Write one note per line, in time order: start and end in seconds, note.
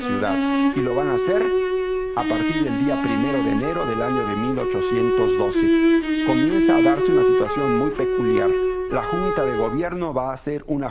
0.00 0.24 B3
0.25 0.73 C#4
0.73 2.17 F#4
2.18 2.66 D#4
2.66 3.61 C#4
3.61 4.57 G#4
4.59 5.53 F#4
5.53 6.01 E4
6.02 6.50 D#4
6.51 6.96 E4
6.96 7.44 F#4
7.44 7.92 G#4
7.95 8.90 F#4
8.90 9.86 G#4